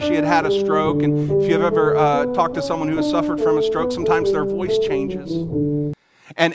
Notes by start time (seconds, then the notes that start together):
0.00 D4
0.41 G3
0.85 D3
1.28 G3
1.69 A3
2.12 B3
2.53 C#4
2.96 D4
3.38 A3
3.78 B3
4.01 A3
4.21 G3
4.66 A3
4.87 G3
5.06 F#3
5.26 E3
5.51 D3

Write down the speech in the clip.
she had had a stroke. And if you've ever uh, talked to someone who has suffered from a stroke, sometimes their voice changes. And